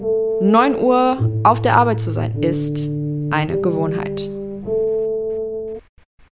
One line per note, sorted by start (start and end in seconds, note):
0.00 1.15 A3
1.19 2.33 A2
2.33 3.48 D3
3.48 4.63 G3
4.65 5.80 A3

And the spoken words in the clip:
9 Uhr auf der Arbeit zu sein ist eine Gewohnheit.